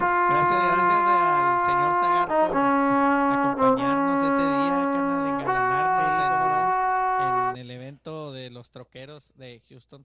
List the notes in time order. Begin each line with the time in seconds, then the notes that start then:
0.00 F4
2.28 D#4
2.52 C#4
3.56 C4
3.77 C#4
5.46 F#4